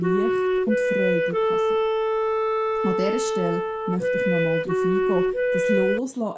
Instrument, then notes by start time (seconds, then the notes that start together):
clarinet
0.00 F#4
0.66 B4
1.32 A4
3.99 B4
4.66 F#4
5.33 B4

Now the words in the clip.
leicht und freudig kann an dieser Stelle möchte ich noch mal darauf eingehen, dass Loslassen